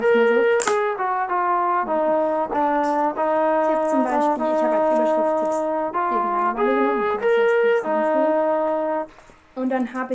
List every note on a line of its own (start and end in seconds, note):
0.00 0.62 A#4
0.65 0.96 G#4
0.97 1.28 F#4
1.28 1.86 F4
1.86 2.49 D#4
2.53 3.15 D4
3.16 4.09 D#4
4.09 4.38 D4
4.38 5.93 D#4
5.93 6.55 F4
6.57 7.20 G#4
7.20 7.82 A#4
7.83 9.08 D#4